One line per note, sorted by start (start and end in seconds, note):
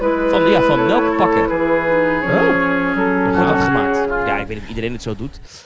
0.00 0.74 G#3
0.00 1.85 E4
0.00 0.74 B4
0.00 1.11 B4
0.75 1.49 A3
0.75 1.47 C#5
1.11 1.48 A4
1.47 2.23 E3
1.47 3.33 G#4
1.47 2.21 B4
1.86 2.21 D#4
2.21 2.94 F3
2.21 4.44 C#4
2.21 2.95 C#5
2.94 3.68 F#3
2.94 3.68 A4
3.33 4.07 F#4
3.68 4.47 C#3
3.68 4.42 G#4
4.08 4.45 F4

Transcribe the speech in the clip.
van, ja, van melkpakken Oh, wat wordt dat gemaakt. Of Ja, ik weet niet of iedereen het zo doet.